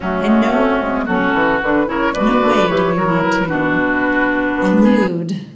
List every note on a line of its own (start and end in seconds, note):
0.00 0.26 F#3
0.00 1.08 A3
0.00 1.05 C#4
0.00 1.04 F#4
0.26 0.51 G#3
0.51 0.78 A3
0.81 1.08 G#3
1.05 1.33 F#3
1.05 1.62 C#4
1.05 1.85 F#4
1.05 1.60 A4
1.33 1.60 E3
1.62 1.87 D3
1.62 1.86 D4
1.62 1.88 B4
1.86 2.14 C#3
1.86 2.13 E4
1.86 2.13 A#4
1.86 2.14 C#5
2.13 2.41 B2
2.13 2.67 F#4
2.13 2.93 B4
2.13 2.67 D5
2.41 2.68 D3
2.67 2.95 E3
2.67 2.94 G4
2.67 3.21 C#5
2.95 3.49 F#3
2.95 3.06 F#4
2.95 3.48 A#4
3.06 3.46 E4
3.21 5.08 B4
3.46 4.55 B2
3.46 5.07 D4
3.46 4.82 F#4
4.55 5.08 B3
4.83 5.08 G#4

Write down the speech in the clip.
In no, no way do we want to allude.